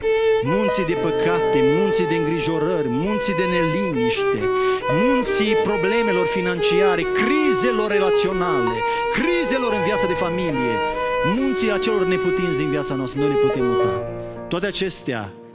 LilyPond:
\new Staff \with { instrumentName = "violin" } { \time 4/4 \tempo 4 = 137 a'4 b'4 a'2~ | a'2. b'4~ | b'4 a'8 g'8 fis'4 b'4 | g'8 a'8 ais'2 gis'4 |
fis'2 gis'4 fis'4 | ais'4 b'2. | ais'4 b'4 fis'2~ | fis'2 gis'4 fis'4 | }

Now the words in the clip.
Munții de păcate, munții de îngrijorări, munții de neliniște, munții problemelor financiare, crizelor relaționale, crizelor în viața de familie, munții acelor neputinți din viața noastră, noi le putem muta. Toate acestea,